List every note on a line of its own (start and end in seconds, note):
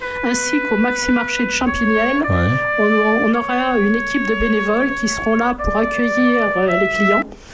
0.00 1.66 B4
1.66 2.21 C#5
2.23 3.33 D5
3.33 5.55 C#5
5.58 6.67 D5
6.67 7.22 E5